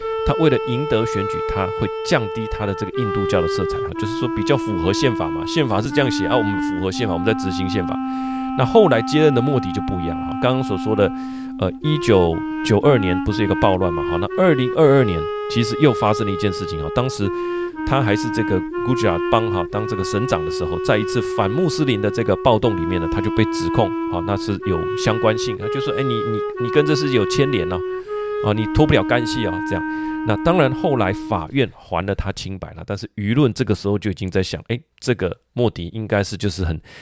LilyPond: \new Staff \with { instrumentName = "clarinet" } { \time 4/4 \tempo 4 = 61 a'2. g'4 | e'2 d'4 c'4~ | c'1 | f'8 dis'8 cis'8 dis'8 f'8 fis'8 gis'4~ |
gis'4. f'8 dis'4 f'4 | fis'2. e'4~ | e'4 fis'4 gis'4 fis'4~ | fis'8 gis'8 dis'2. | }